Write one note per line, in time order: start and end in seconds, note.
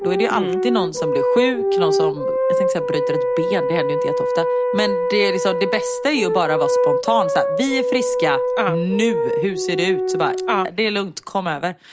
0.00 0.29 G4
0.29 0.91 F#4
0.94 1.53 B4
1.53 2.15 G4
2.16 2.77 C5
2.77 6.13 B4
6.14 6.42 A4
6.42 7.03 B4
7.03 7.64 C#5
7.67 8.89 B4
8.89 9.48 A#4
9.48 10.71 F#4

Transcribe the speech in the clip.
Då är det ju Mm. alltid någon som blir sjuk, någon som jag tänkte säga, bryter ett ben. Det händer ju inte jätteofta. Men det, är liksom, det bästa är ju bara att vara spontan. Så här, vi är friska Ja. nu, hur ser det ut? Så bara, Ja. det är lugnt, kom över.